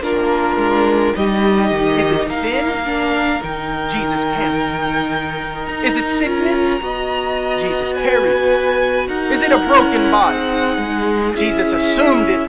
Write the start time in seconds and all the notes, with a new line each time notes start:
0.00 A#3 D4 F4 A#4
0.56 G#3
1.14 G3 D#4 G4 D#5
1.71 D#3
2.26 A#3 A#4 F5
2.84 D4
3.42 D#3 D#4 G5
5.66 D#4 A#5
6.24 C#4 F4
6.80 B3 F#4 D#5
7.94 B4 G#5
9.07 D#4 A#4 F#5
9.64 C#4 E4
10.19 C4 D#4 G#4
10.77 G#3
11.35 C#4 E4 E5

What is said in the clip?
sorrow? Is it sin? Jesus canceled it. Is it sickness? Jesus carried it. Is it a broken body? Jesus assumed it